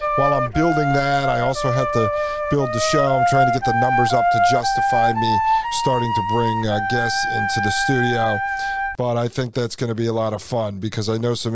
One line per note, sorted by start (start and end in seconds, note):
0.00 0.49 D5
0.53 1.53 F5
1.53 2.56 D5
2.57 3.06 D#5
3.06 3.58 F5
3.61 4.09 G5
4.09 4.61 F5
4.62 5.13 G5
5.14 5.62 A5
5.62 6.65 A#5
6.69 8.95 G5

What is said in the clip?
while I'm building that, that. I also have to build the show. I'm trying to get the numbers up to justify me starting to bring uh, guests into the studio but I think that's going to be a lot of fun because I know some